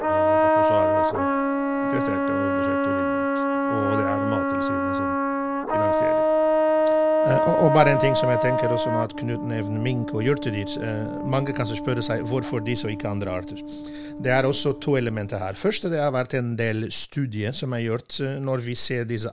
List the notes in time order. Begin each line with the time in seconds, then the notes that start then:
0.00 D#4
1.14 C#4
5.70 D#4
9.07 D4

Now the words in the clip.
Og derfor er vi også interessert i å undersøke villmink. Og det er det Mattilsynet som finansierer. Uh, og, og, bare en ting som jeg tenker også nå at Knut nevner mink og hjortedyr. Uh, mange kan spørre seg hvorfor disse og ikke andre arter. Det er også to elementer her. Først det har vært en del studier som er gjort uh, når vi ser disse